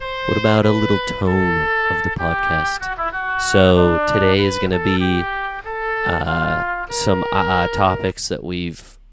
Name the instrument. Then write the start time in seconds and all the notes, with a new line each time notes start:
oboe
0.00 C5
0.61 B4
1.26 A4
2.17 G4
2.80 F#4
2.97 E4
3.11 F#4
3.74 D4
4.37 B4
4.70 A4
4.99 G4
5.64 A4
6.24 F4
6.88 A#4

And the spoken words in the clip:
what about a little tone of the podcast?" So today is going to be uh, some uh, topics that we've